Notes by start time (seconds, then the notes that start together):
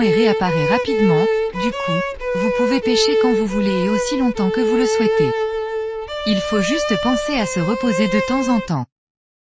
0.00 A4
0.44 B4
0.85 A4
1.54 B4
1.71 C#5
2.20 B4
2.81 A4
3.49 B4
4.34 A4
6.07 D5
7.37 C5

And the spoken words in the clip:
et réapparaît rapidement, du coup, vous pouvez pêcher quand vous voulez et aussi longtemps que vous le souhaitez. Il faut juste penser à se reposer de temps en temps.